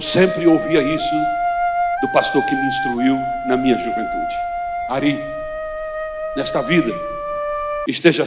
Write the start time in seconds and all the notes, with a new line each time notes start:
0.00 D#5
0.97 F5
1.96 G5
2.96 F5
4.94 D#5
6.89 D5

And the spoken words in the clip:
sempre ouvia isso do pastor que me instruiu na minha juventude. Ari, nesta vida, esteja